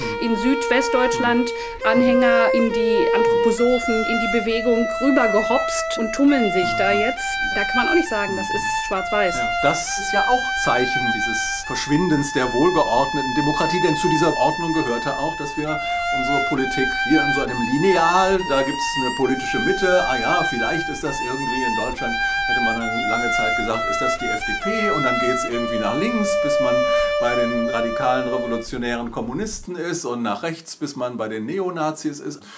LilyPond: \new Staff \with { instrumentName = "violin" } { \time 4/4 \tempo 4 = 67 ais'2 c''4 ais'4 | f''4 e''2 f''4 | g''4 a''4 f''4 g''4~ | g''4 a''2.~ |
a''4. f''4 g''4 a''8~ | a''8 ais''4 g''2 a''8~ | a''8 g''4 f''4 e''8 f''16 g''16 e''8~ | e''8 d''2.~ d''8 | }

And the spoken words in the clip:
in Südwestdeutschland Anhänger in die Anthroposophen, in die Bewegung rübergehopst und tummeln sich da jetzt. Da kann man auch nicht sagen, das ist schwarz-weiß. Ja, das ist ja auch Zeichen dieses Verschwindens der wohlgeordneten Demokratie, denn zu dieser Ordnung gehörte auch, dass wir unsere Politik hier an so einem Lineal, da gibt es eine politische Mitte, ah ja, vielleicht ist das irgendwie in Deutschland, hätte man dann lange Zeit gesagt, ist das die FDP und dann geht es irgendwie nach links, bis man bei den radikalen revolutionären Kommunisten ist und nach rechts, bis man bei den Neonazis ist.